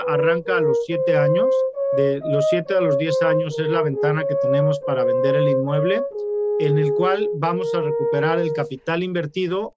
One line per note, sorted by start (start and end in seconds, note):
0.00 0.43 B4
0.45 0.89 A#4
0.89 1.74 C5
1.74 2.17 C#5
2.21 2.64 D#5
2.65 3.05 C#5
3.05 3.48 C5
3.50 3.93 A#4
3.93 4.15 G#4
4.15 4.80 C#5
4.81 5.67 C5
5.67 6.10 C#5
6.11 7.41 G#4
7.42 8.73 A#4